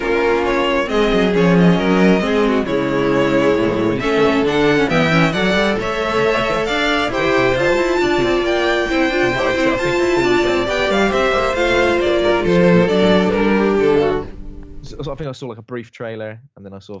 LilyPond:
<<
  \new Staff \with { instrumentName = "violin" } { \time 4/4 \tempo 4 = 135 ais'4 cis''4 dis''4 cis''8 dis''8~ | dis''2 cis''2~ | cis''4 e''4 fis''4 g''4 | fis''4 e''2 f''4 |
g''4 a''2 g''4~ | g''2 a''2 | g''8 f''8 e''4 f''4 d''4 | c''4 d''4 ais'4 a'4 | }
  \new Staff \with { instrumentName = "violin" } { \time 4/4 f'2 gis'2 | ais'4 gis'8 fis'8 e'2~ | e'4 a'2 e''4 | d''4 cis''2 d''4 |
c''2 d''2 | c''2. d''4~ | d''4 c''2~ c''8 ais'8 | a'2~ a'8 g'4 fis'8 | }
  \new Staff \with { instrumentName = "viola" } { \time 4/4 cis'2 c'4 cis'4~ | cis'4 c'4 gis2~ | gis4 cis'4 d'8. cis'16 b8 cis'8 | a'1 |
g'4 f'2. | e'8 f'8 g'8 e'8 f'2 | g'2 f'2~ | f'4 d'2. | }
  \new Staff \with { instrumentName = "cello" } { \time 4/4 ais2 gis8 fis8 f4 | fis4 gis4 cis2 | a,4 a4 d4 e4 | fis8 g8 a2 d'4 |
e'4 f'8 e'8 d'8 c'8 ais4 | c'8 d'8 e'8 c'8 f'8 e'8 d'8 c'8 | b8 g8 c'8 ais8 a4 ais4 | f4 fis4 g4 d4 | }
>>